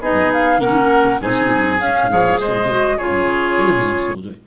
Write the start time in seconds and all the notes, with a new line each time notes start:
0.00 B3 D#4 G#4 D#5
0.33 F5
0.59 A#3 C#4 A#4 F#5
1.20 C4 D#4 G#4 G#5
1.78 C#4 F5
2.09 F3 G#4 C#5
2.39 G#3 C5 D#5
2.68 F#4
2.97 C#3 F4 G#4 C#5